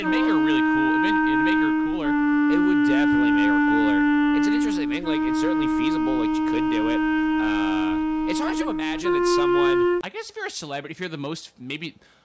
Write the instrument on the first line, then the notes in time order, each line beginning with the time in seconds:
clarinet
0.00 D#4
2.00 D4
5.01 D#4
9.01 F4